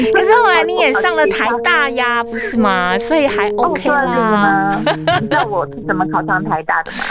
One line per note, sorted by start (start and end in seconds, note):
0.00 1.44 A3
1.44 2.53 A#3
2.56 2.88 B3
2.88 3.25 A#3
3.28 3.64 G#3
3.67 4.02 F#3
4.02 4.37 F3
4.37 5.10 D#3
5.10 5.82 C#3
5.82 6.55 D#3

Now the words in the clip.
可是后来你也上了台大呀，不是吗？所以还 OK 啦。你知道我是怎么考上台大的吗？